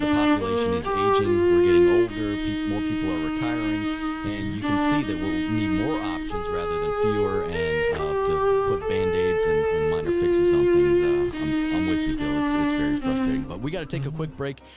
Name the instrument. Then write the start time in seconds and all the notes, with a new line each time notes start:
viola
0.00 D4
0.40 A#3
0.84 G4
1.24 F4
2.09 D#4
4.62 D4
5.02 D#4
6.29 G#4
7.54 A#4
7.97 G4
8.81 A4
10.05 F4
11.33 D#4
12.17 D4
13.01 C4